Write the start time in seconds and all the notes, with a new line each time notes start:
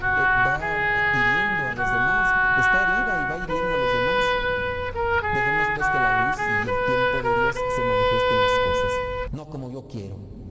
0.00 F#4
0.60 G#4
1.76 F#4
3.47 B4
4.94 A#4
5.22 G#4
5.79 F#4
6.37 G#4
6.67 B4
7.23 A#4
7.54 B4